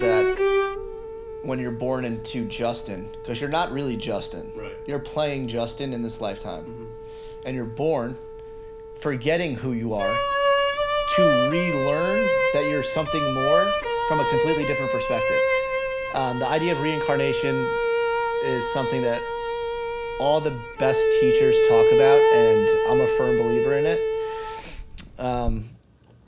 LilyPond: \new Staff \with { instrumentName = "violin" } { \time 4/4 \tempo 4 = 78 fis'8 g'8 a'2.~ | a'1~ | a'1~ | a'4 cis''4 d''4 c''4~ |
c''4 d''4 ais'4 c''4~ | c''4 ais'2.~ | ais'2. a'4~ | a'1 | }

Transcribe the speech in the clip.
that when you're born into Justin, because you're not really Justin, Right. You're playing Justin in this lifetime, mm-hmm. and you're born forgetting who you are to relearn that you're something more from a completely different perspective. Um, the idea of reincarnation is something that all the best teachers talk about, and I'm a firm believer in it. Um,